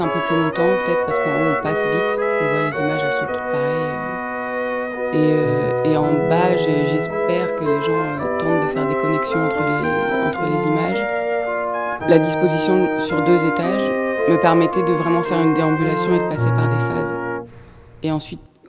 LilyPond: <<
  \new Staff \with { instrumentName = "trumpet" } { \time 4/4 \tempo 4 = 110 cis''4 dis''4 e''4 dis''4 | e''4 fis''4 dis''2~ | dis''2. e''4~ | e''2 c''4 d''4 |
e''4 f''4 g''4 f''4~ | f''4. gis''8 g''2 | f''4 dis''2 cis''4 | c''2 ais'2 | }
  \new Staff \with { instrumentName = "horn" } { \time 4/4 gis'8 ais'8 b'4 cis''4 b'4~ | b'4 cis''4 b'2~ | b'4 fis'2 gis'4~ | gis'4 b'4 a'4 g'4~ |
g'4 a'4 ais'4 a'4 | d''2 ais'2~ | ais'4 c''2 ais'4~ | ais'4 a'4 f'2 | }
  \new Staff \with { instrumentName = "trombone" } { \time 4/4 e'4 fis'2. | gis'4 fis'2.~ | fis'4 b2.~ | b4 e'4. f'8 e'8 d'8 |
c'4. f'4 e'8 f'4 | ais'4 f'4 dis'2 | f'4 g'4 f'2 | fis'4 f'8 dis'8 cis'2 | }
  \new Staff \with { instrumentName = "tuba" } { \time 4/4 cis'4 b4 ais4 gis4~ | gis4 ais4 b2~ | b2 b,4 e4~ | e4 gis4 a4 b4 |
c'4 a8 d'8 ais8 c'8 f4 | ais2 dis4 dis'4 | d'4 c'4 a4 ais4 | dis4 f4 ais,4 ais4 | }
>>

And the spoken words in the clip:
un peu plus longtemps, peut-être parce qu'en haut, on passe vite. On voit les images, elles sont toutes pareilles. Euh, et, euh, et, en bas, j'espère que les gens euh, tentent de faire des connexions entre les, images. La disposition sur deux étages me permettait de vraiment faire une déambulation et de passer par des phases. Et ensuite,